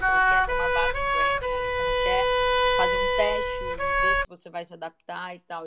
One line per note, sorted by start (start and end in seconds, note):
0.00 0.47 F#4
0.47 0.93 B4
0.93 1.40 C#5
1.41 3.77 B4
3.78 4.25 C#5